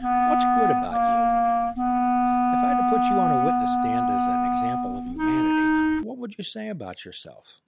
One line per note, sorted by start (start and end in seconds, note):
0.00 0.86 B3
0.89 1.73 A#3
1.73 5.15 B3
5.15 6.01 D#4